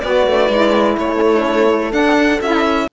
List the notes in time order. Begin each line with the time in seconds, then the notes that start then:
0.00 B3 F#4 B4 D5
0.26 A3
0.49 G#3 E4
0.97 A3 A4 C#5
1.90 D4 F#5
2.41 C#4 E4 E5